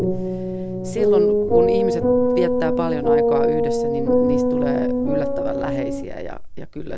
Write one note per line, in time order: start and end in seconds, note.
0.00 0.96 F#3
0.96 1.47 G#3
1.49 2.00 A#3
2.01 3.02 B3
3.03 4.05 A#3
4.05 5.05 B3
5.05 6.05 C#4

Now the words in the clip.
Silloin, kun ihmiset viettää paljon aikaa yhdessä, niin niistä tulee yllättävän läheisiä, ja, ja kyllä